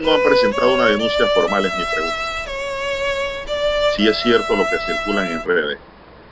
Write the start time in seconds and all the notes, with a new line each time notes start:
0.03 B4
0.51 C#5
0.99 D5
1.47 E5
2.46 C#5
3.47 D5
3.98 E5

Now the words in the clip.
no han presentado una denuncia formal? Es mi pregunta. Si es cierto lo que circulan en redes.